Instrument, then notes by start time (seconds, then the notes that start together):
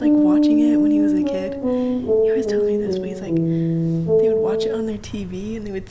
tuba
0.00 D4
1.21 C#4
1.61 B3
2.06 A3
2.44 G#3
2.85 F#3
3.26 E3
4.06 A3